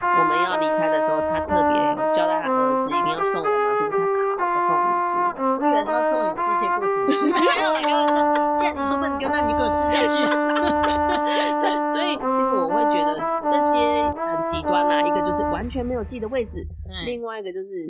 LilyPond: \new Staff \with { instrumentName = "trombone" } { \time 4/4 \tempo 4 = 123 f'4 dis'2 d'4 | dis'4 c'4 f'8 g'8 gis'4 | g'4 f'2 c'8 d'8 | dis'4 f'4 g'4 f'8 dis'8 |
d'2 cis'4 d'4~ | d'1~ | d'4 c'4 d'4 e'8 d'8~ | d'4 e'4 d'2 | }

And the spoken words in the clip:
我们要离开的时候，他特别有交代他儿子一定要送我们读他烤的凤梨酥。我以为他送你吃一些过期的， 没有啦，开玩笑。既然你说不能丢，那你给我吃下去。所以，其实我会觉得这些很极端啦、啊。一个就是完全没有自己的位置，嗯、另外一个就是